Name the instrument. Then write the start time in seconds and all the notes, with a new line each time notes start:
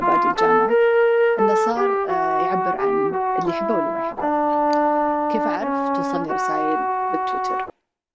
trombone
0.00 F4
0.36 A4
0.69 A#4
1.38 A4
1.76 G4
2.08 F#4
2.77 G4
3.12 F#4
3.46 E4
4.21 D4
5.59 C#4
6.28 F#4